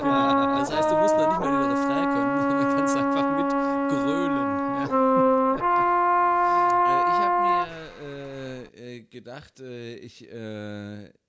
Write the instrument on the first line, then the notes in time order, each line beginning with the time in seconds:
trombone
0.00 C#4
0.70 D#4
1.42 C#4
4.89 C4
5.59 F4